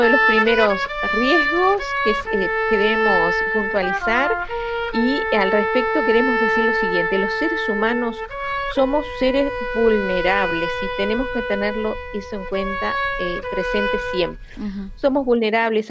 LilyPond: \new Staff \with { instrumentName = "oboe" } { \time 4/4 \tempo 4 = 134 a'4 b'8 cis''8 d''2 | cis''4 a'2.~ | a'8 g'8 f'4 ais'4 a'4~ | a'1~ |
a'2~ a'8 cis''4 b'8~ | b'1~ | b'1 | cis''2 b'2 | }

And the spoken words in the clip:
de los primeros riesgos que eh, queremos puntualizar y al respecto queremos decir lo siguiente, los seres humanos somos seres vulnerables y tenemos que tenerlo eso en cuenta eh, presente siempre. Somos vulnerables